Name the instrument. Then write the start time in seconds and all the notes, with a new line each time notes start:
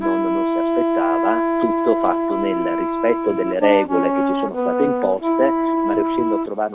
saxophone
0.00 E4
3.58 D4
3.86 C#4
4.51 B3
5.18 E4